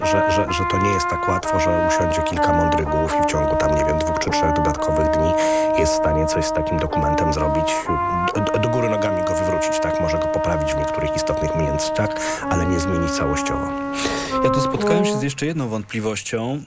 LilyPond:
\new Staff \with { instrumentName = "trombone" } { \time 4/4 \tempo 4 = 126 dis'4 f'2 dis'4~ | dis'4 d'4 dis'8 d'8 dis'4~ | dis'4 d'4 dis'2~ | dis'2~ dis'8 d'4 dis'8~ |
dis'8 f'4 dis'2~ dis'8~ | dis'1~ | dis'2 cis'2~ | cis'2 c'4 gis4 | }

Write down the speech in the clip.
że, że, że to nie jest tak łatwo, że usiądzie kilka mądrych głów i w ciągu tam, nie wiem, dwóch czy trzech dodatkowych dni jest w stanie coś z takim dokumentem zrobić, do, do góry nogami go wywrócić, tak? Może go poprawić w niektórych istotnych miejscach, ale nie zmienić całościowo. Ja tu spotkałem się z jeszcze jedną wątpliwością,